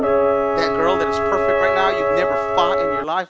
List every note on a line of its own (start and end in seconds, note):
0.00 3.04 C#4
0.00 3.04 G#4
0.00 3.04 C#5
0.00 3.04 E5